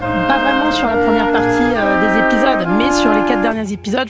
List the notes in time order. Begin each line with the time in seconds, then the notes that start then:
0.00 G#3 D#4 C5 F5
0.87 A#3 D4 A#4
1.33 G#4
1.74 C4 D#4 G4 D#5
2.63 D4 F4 G#5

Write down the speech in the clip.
pas vraiment sur la première partie euh, des épisodes, mais sur les quatre derniers épisodes,